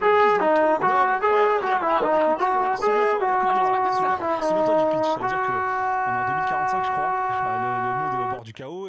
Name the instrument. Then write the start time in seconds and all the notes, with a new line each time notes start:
trombone
0.01 G#4
0.40 D#4
0.82 F#4
1.21 G#4
1.61 F#4
1.81 E4
2.02 D#4
2.39 F#4
2.81 G#4
3.20 F#4
4.20 E4
4.39 D#4
5.21 F#4